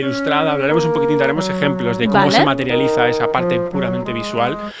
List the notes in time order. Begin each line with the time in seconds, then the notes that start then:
0.00 C#4
0.68 A#3
1.35 F#3
2.03 C#3
2.68 D#3
3.36 F3
3.72 F#3
4.04 G#3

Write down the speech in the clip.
ilustrada. Hablaremos un poquitín, daremos ejemplos de cómo Vale. se materializa esa parte puramente visual.